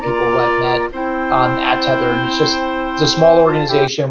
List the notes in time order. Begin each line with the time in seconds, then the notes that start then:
0.00 A#3 F4 D5 A#5
0.92 C4 E4 C5 G5
3.45 F4 A5
3.67 E4 G4 G5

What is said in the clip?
people who I've met um, at Tethr. And it's just it's a small organization.